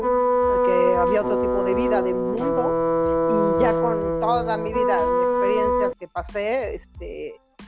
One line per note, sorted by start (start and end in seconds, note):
0.00 1.18 B3
1.20 2.37 B2
2.38 4.71 E3
4.71 5.89 B3